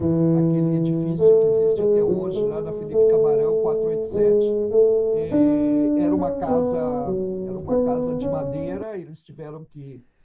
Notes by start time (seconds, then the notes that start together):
0.00 E3
1.18 A3
1.76 G#3
2.07 F#3
2.34 G#3
2.92 A3
4.13 G#3
4.71 A3
5.30 D4
6.17 C#4
6.47 B3
7.05 F#3
7.68 B3
8.21 C#4